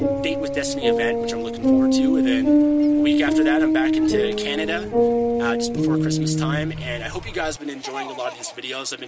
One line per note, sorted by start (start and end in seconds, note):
0.00 0.81 C#4
0.81 1.63 A#3
1.63 2.44 C4
2.44 3.26 D4
3.26 4.08 D#4
4.10 4.92 G#3
4.92 5.74 A#3
5.74 6.56 D#3